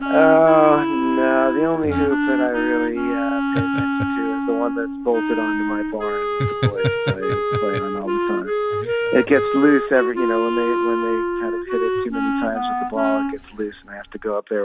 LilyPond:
\new Staff \with { instrumentName = "clarinet" } { \time 4/4 \tempo 4 = 144 cis'4 e'2.~ | e'8 cis'8 d'4 dis'4 cis'4~ | cis'1~ | cis'16 dis'2 gis'4.~ gis'16~ |
gis'16 ais'4 gis'2 f'8.~ | f'16 gis'4 ais'4 gis'4. fis'16~ | fis'16 f'2.~ f'8. | fis'4 cis'4 b4 cis'4 | }